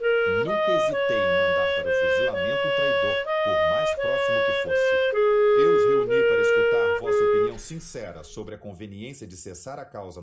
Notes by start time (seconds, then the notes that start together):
0.00 A#4
0.45 D#5
0.91 C#5
1.84 C5
2.32 C#5
3.25 D#5
3.96 C#5
4.67 C5
5.13 G#4
6.07 A#4
7.03 G#4